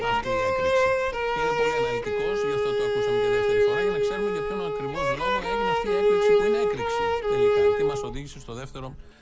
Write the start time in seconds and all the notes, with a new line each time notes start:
0.00 A#4
0.24 C5
1.12 A#4
2.04 G#4
4.94 C#5
5.19 B4
5.43 A#4
5.85 G#4
6.77 A#4
7.22 G#4